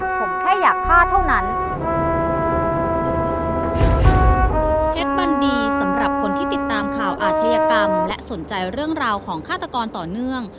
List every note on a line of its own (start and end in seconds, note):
0.00 1.79 F#4
1.79 4.04 E4
4.04 4.49 F#4
4.52 4.97 D#4
4.97 7.19 C#4
7.19 8.09 D#4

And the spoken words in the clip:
ผมแค่อยากฆ่าเท่านั้นเท็ดบันดีสำหรับคนที่ติดตามข่าวอาชญากรรม และสนใจเรื่องราวของฆาตกรต่อเนื่อง